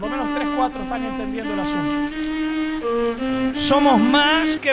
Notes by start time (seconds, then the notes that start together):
0.03 D4
0.71 C4
1.42 D4
2.11 D#4
2.81 A#3
3.18 C4
3.53 D4
4.23 D#4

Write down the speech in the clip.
lo menos tres, cuatro están entendiendo el asunto. Somos más que